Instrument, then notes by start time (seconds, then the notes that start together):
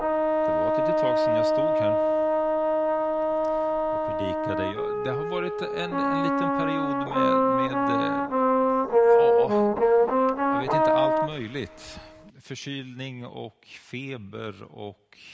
trombone
0.00 D#4
4.74 G#4
5.91 C#4
7.12 C4
7.70 C#4
8.29 C4
8.91 A#3
9.46 G#3
9.78 A#3
10.09 C4
10.35 C#4
10.71 D#4